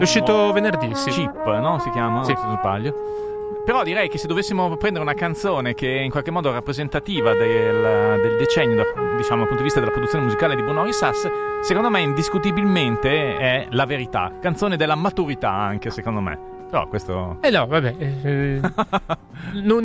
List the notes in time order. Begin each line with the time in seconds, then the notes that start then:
0.00 D#4
0.89 C#4
1.35 D#4
1.77 F4
2.27 F#4
2.70 G#4
7.15 A#4
8.96 G#4
13.44 F#4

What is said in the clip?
È uscito venerdì, sì. Chip, no? Si chiama, Sì. se non sbaglio. Però direi che se dovessimo prendere una canzone che è in qualche modo rappresentativa del, del decennio, da- diciamo dal punto di vista della produzione musicale di Bonori Sass, secondo me indiscutibilmente è La Verità, canzone della maturità anche secondo me. Però questo... Eh no, vabbè, eh, eh, non,